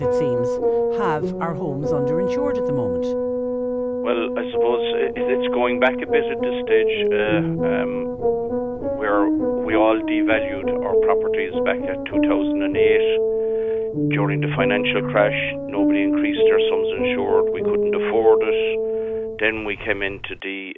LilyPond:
\new Staff \with { instrumentName = "tuba" } { \time 4/4 \tempo 4 = 99 b4 ais4 fis4 b4~ | b2.~ b8 ais8~ | ais8 b4. ais8 b8 a8 gis8 | e8 b4 ais8 b8 cis'8 dis'8 b8 |
e'8 dis'8 cis'8 b8 a4 b8 cis'8 | d'4 a2 d4 | b4 cis'4 d'4 a4 | b8 a8 gis4 a2 | }